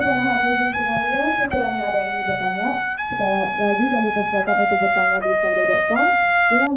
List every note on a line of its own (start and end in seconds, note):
0.00 0.73 F#5
0.73 1.47 G#5
1.50 2.97 F#5
2.97 4.45 G#5
4.46 5.20 F5
5.21 5.95 D#5
5.95 6.67 F5